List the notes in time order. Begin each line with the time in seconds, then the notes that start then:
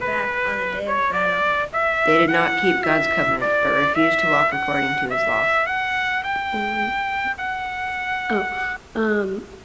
0.00 B4
0.86 C#5
1.12 D5
1.72 E5
2.27 F#5
2.83 E5
3.40 D5
3.95 E5
4.51 F#5
5.09 E5
5.66 F#5
6.23 G5
7.37 F#5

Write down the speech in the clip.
back on the day of battle. They did not keep God's covenant, but refused to walk according to his law. Um, oh, um,